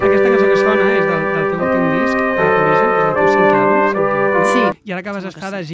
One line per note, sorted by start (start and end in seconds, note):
0.00 1.57 G3
0.00 2.36 G4
0.00 1.58 B4
0.00 1.55 D5
1.58 2.37 C4
1.58 3.95 C5
1.58 3.14 D#5
2.37 3.16 F#3
2.37 3.15 A4
3.14 4.72 G3
3.14 3.94 D4
3.14 3.54 D5
3.54 3.93 C5
3.93 4.33 G4
3.93 4.72 B4
3.93 4.72 D5
4.33 4.72 F4